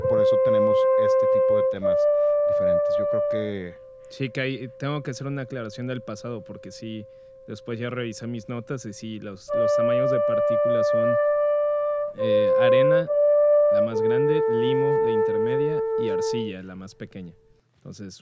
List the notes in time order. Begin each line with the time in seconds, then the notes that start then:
0.00 C5
1.81 D5
3.55 C5
9.48 D5
12.18 C5
13.06 D5
13.91 A4